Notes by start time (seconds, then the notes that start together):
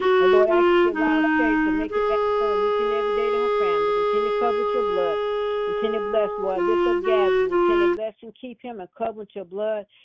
0.00 F#4
0.47 F4
0.92 D#4
1.89 G#4
6.55 F4
7.01 F#4
7.48 F4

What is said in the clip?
And Lord, I ask that you allow Shay to make it back home each and every day to her family. Continue to cover with your blood. Continue to bless, Lord. Lift up Gavin. Continue to bless and keep him and cover with your blood.